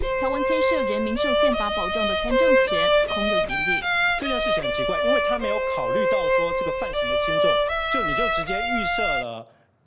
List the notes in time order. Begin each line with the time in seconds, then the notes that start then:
0.01 C5
1.15 D5
1.53 D#5
2.29 C5
2.67 D5
3.08 D#5
3.48 G5
3.81 F5
4.22 D#5
4.62 D5
5.39 C5
6.93 D5
7.69 E5
8.46 F5